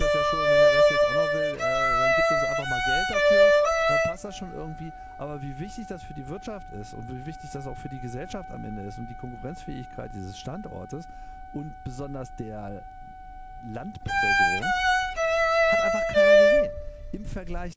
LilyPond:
\new Staff \with { instrumentName = "violin" } { \time 4/4 \tempo 4 = 115 d''2. e''4~ | e''4 fis''4 d''4 e''4 | fis''1~ | fis''1~ |
fis''1~ | fis''1~ | fis''2. g''4 | fis''4 e''2 d''4 | }